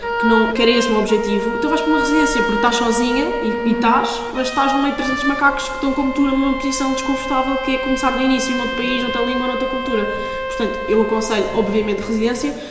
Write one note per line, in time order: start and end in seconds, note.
0.02 0.54 A#4
0.54 1.07 C5
1.07 4.33 A#4
4.33 4.88 D#5
4.88 5.42 D5
5.45 12.53 C5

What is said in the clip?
que não quer esse meu objetivo, então vais para uma residência, porque estás sozinha e, e estás, mas estás no meio de 300 macacos que estão como tu numa posição desconfortável, que é começar do início, noutro país, noutra língua, noutra cultura. Portanto, eu aconselho, obviamente, residência,